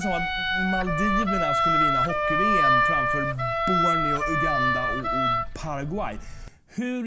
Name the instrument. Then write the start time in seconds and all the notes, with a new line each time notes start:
oboe
0.00 F#5
0.85 D5
1.25 E5
2.08 D5
3.38 E5
4.19 D5
5.03 E5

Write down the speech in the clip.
som att Maldiverna skulle vinna hockey-VM framför Borneo, Uganda och, och Paraguay. Hur